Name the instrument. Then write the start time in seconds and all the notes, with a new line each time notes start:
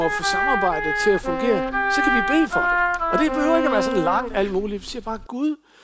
oboe
0.00 G#4
0.21 G4
0.70 G#4
1.24 C4
1.71 G4
2.50 F4
2.99 E4
3.26 C4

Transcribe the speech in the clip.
at få samarbejdet til at fungere, så kan vi bede for det. Og det behøver ikke at være sådan lang alt muligt. Vi siger bare, Gud,